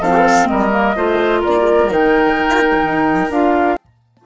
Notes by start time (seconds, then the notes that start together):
0.00 F3 C4 A4 F5
0.47 G3 A#4 D#5
0.70 A#3
0.95 A3 F4 C5
1.40 A#3 A#4 D5
1.89 D#3 D#4 G5
2.85 D#4
3.30 D4 F4 F5